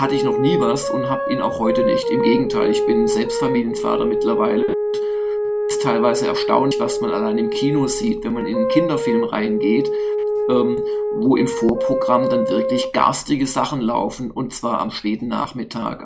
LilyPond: \new Staff \with { instrumentName = "horn" } { \time 4/4 \tempo 4 = 148 gis'2 cis''2 | c''4 ais'4 gis'2 | ais'4 gis'2.~ | gis'1~ |
gis'1~ | gis'8 ais'8 c''4 ais'4 gis'4~ | gis'1 | ais'4 c''2. | }